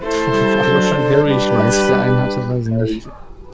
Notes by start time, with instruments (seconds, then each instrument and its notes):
0.00 cello A3, horn E4, violin A4, oboe C5
0.32 cello G3
0.63 cello F#3, horn D4
0.95 cello D3
1.24 cello G3, violin G4, oboe B4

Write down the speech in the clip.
Rashan Gary, ich der letzte einen hatte, weiß ich nicht.